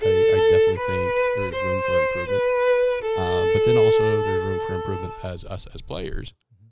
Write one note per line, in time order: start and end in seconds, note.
0.00 0.75 A4
0.76 1.51 B4
1.52 2.26 C5
2.26 3.01 B4
3.01 5.26 A4